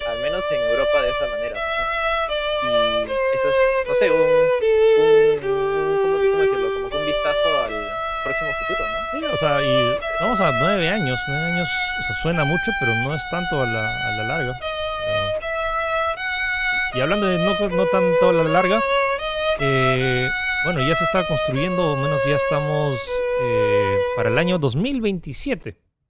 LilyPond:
\new Staff \with { instrumentName = "violin" } { \time 4/4 \tempo 4 = 78 d''2 e''4 d''4 | c''4 b'4 a'4 g'4~ | g'4 d''4 e''2 | d''4 e''4 fis''2 |
g''4 fis''2 dis''4 | e''4 fis''4 dis''4 b'4 | cis''4 dis''8 e''8 fis''4 e''8 dis''8 | cis''2 b'2 | }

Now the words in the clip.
Al menos en Europa de esa manera, pues, ¿no? Y eso es, no sé, un, un, ¿cómo, decirlo? Como que un vistazo al próximo futuro, ¿no? Sí, o sea, y estamos a nueve años, nueve años, o sea, suena mucho, pero no es tanto a la, a la larga. Y hablando de no, no tanto a la larga, eh, bueno, ya se está construyendo, o menos ya estamos eh, para el año 2027.